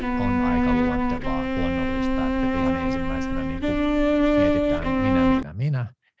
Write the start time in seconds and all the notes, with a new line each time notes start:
0.00 B3
1.23 C4
3.61 D4
4.83 C4